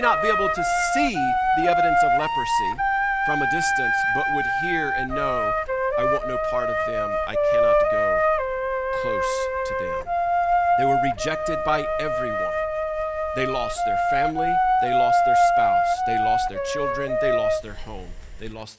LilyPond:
\new Staff \with { instrumentName = "flute" } { \time 4/4 \tempo 4 = 109 dis''4 f''4 fis''4 f''4 | ais''4 g''2.~ | g''4~ g''16 dis''4 c''8 d''8 dis''8.~ | dis''4~ dis''16 d''4 dis''4 c''8.~ |
c''2~ c''16 f''4.~ f''16~ | f''16 dis''2.~ dis''8.~ | dis''4 f''4 fis''4 f''4~ | f''4 fis''4 cis''4 dis''4 | }